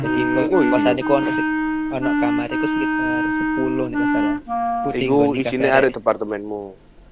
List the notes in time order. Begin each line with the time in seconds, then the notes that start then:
0.00 D#4
0.49 D4
0.97 D#4
1.97 D4
2.47 D#4
3.90 D4
4.46 A#3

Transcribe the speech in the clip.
jadi Hmm, ko- oh iya. kosan iku ono ono kamar iku sekitar 10 nek salah. Iku iku isine ada departemenmu